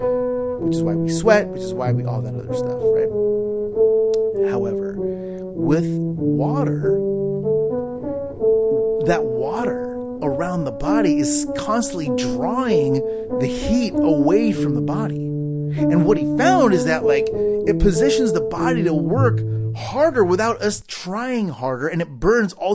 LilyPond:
\new Staff \with { instrumentName = "tuba" } { \time 4/4 \tempo 4 = 97 b4 e4 fis4 b,4 | b8 a8 gis4 a4 g4 | fis4 e4 d4 g4 | a8 b8 cis'8 a2 b8~ |
b8 cis'4 d'4 cis'4 b8~ | b8 a4 b8 cis'8 d'4 d8~ | d4. d'4 c'8 b8 a8 | gis8 e8 a4 e4 a,4 | }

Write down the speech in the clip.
Which is why we sweat, which is why we all that other stuff, right? However, with water, that water around the body is constantly drawing the heat away from the body. And what he found is that like it positions the body to work harder without us trying harder and it burns all